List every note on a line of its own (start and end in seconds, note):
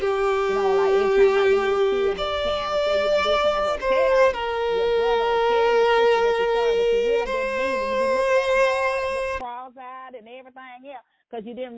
0.00 2.14 G4
2.17 3.77 D5
3.80 4.33 C5
4.33 7.26 A#4
7.26 9.40 C5